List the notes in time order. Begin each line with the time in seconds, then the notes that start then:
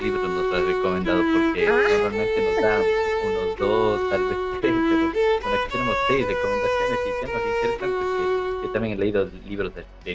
0.00 F#4
1.05 E4
1.57 G#4
2.12 A4
3.58 F#4
4.62 E4
5.14 A4
5.42 B4
5.70 C#5
6.19 B4
7.26 A#4
7.79 F#4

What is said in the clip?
libros nos ha recomendado porque ah. normalmente nos da unos dos, tal vez tres, pero bueno, aquí tenemos seis recomendaciones y temas interesantes que yo también he leído libros de,